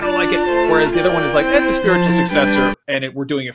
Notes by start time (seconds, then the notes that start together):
0.00 D4 F4 D5 A5
0.45 A3 C5
0.69 A#4
0.91 A#3 D5 G5
1.36 C4 E4 C5
1.83 F3 F4 A5
2.06 E4
2.28 G3 D4 B4 G5